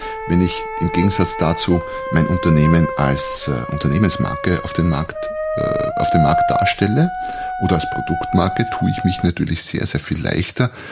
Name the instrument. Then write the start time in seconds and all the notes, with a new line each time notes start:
flute
0.00 A4
1.69 C5
3.39 C#5
5.11 D#5
5.89 F5
6.75 F#5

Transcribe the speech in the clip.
Wenn ich im Gegensatz dazu mein Unternehmen als äh, Unternehmensmarke auf den Markt auf dem Markt darstelle oder als Produktmarke, tue ich mich natürlich sehr, sehr viel leichter,